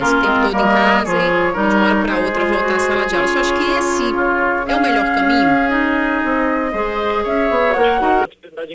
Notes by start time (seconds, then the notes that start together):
0.00 A#3 C#4 F4 A#4
0.22 G#3 C4
0.51 G3 A#3 A#4 D#5
1.04 F3 F4 G#4 C#5
1.53 G3 D#4 A#4
2.06 G#3 G#4 C5
2.32 F4
2.60 F#4
3.09 C#3 F4 C#5
4.14 F4
4.65 C#4 G#4 F5
5.19 C#4
5.68 D#4 D#5
6.23 C4
6.71 G#3 G#4 C5
7.23 C#4 C#5 E5
7.49 B3
7.73 A#3 A#4 F#5
8.00 D#4 F#4 A#4